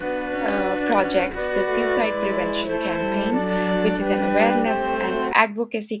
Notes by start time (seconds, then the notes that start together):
0.00 B3 D4 F#4 B4
0.32 C#4
0.67 D4
0.99 C#4
1.33 B3 F#4 B4 D5
1.66 A3
1.99 G#3 E4
2.66 A3 A4 C5
3.01 G3
3.32 F#3 D4 D5
4.00 G3 G4 B4
4.63 A3 C4 C5
5.02 F#4